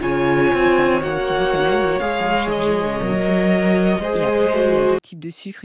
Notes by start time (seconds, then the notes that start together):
0.00 C#3 F4 C#5 G#5
0.53 C4
1.00 A#3 F#4 F#5
1.99 G#3 G#4 F5
2.50 D#5
3.00 F#3 A#4
3.99 G#3 G#4 C5
4.53 F#4